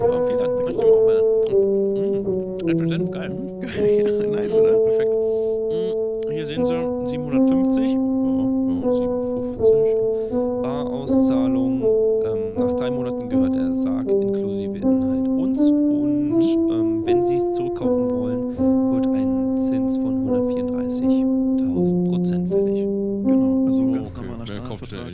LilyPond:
\new Staff \with { instrumentName = "tuba" } { \time 4/4 \tempo 4 = 80 b4 a4 g4 fis8 e8 | fis4 gis4 a2~ | a8. b4 c'2 b16~ | b8. a4 b4 c'4 a16~ |
a8. b4 c'4 g4 c'16~ | c'8. d'4 e'4 f'4 b16~ | b8. c'2~ c'16 b4 | c'4 f4 g4 c'4 | }